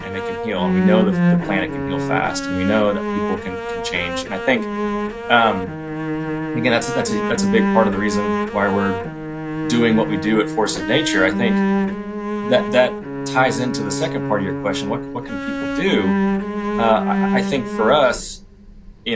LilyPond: \new Staff \with { instrumentName = "cello" } { \time 4/4 \tempo 4 = 106 ais4 fis4 f8 dis8 cis4 | cis'4 gis4 ais4 c'8 ais8 | gis4 ais4 dis2 | ais8 gis8 g4 gis4 ais4 |
dis2. dis'4 | g4 gis2 cis4~ | cis2. cis'4 | g4 gis4 g4 gis4 | }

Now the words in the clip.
and it can heal and we know that the planet can heal fast and we know that people can can change and i think um again that's that's a that's a big part of the reason why we're doing what we do at force of nature. I think that that ties into the second part of your question what what can people do? Uh, I, I, think for us you